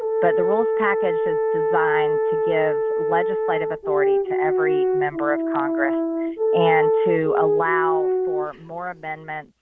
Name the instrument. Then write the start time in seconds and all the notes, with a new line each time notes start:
horn
0.00 A4
3.83 G4
4.24 F#4
5.12 E4
6.36 A4
7.22 G#4
7.64 F#4